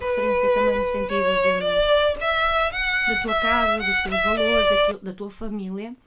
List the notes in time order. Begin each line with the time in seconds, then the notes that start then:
0.00 B4
1.09 C#5
1.60 D5
2.20 E5
2.71 F#5
3.28 E5
3.79 F#5
4.11 E5
4.37 D5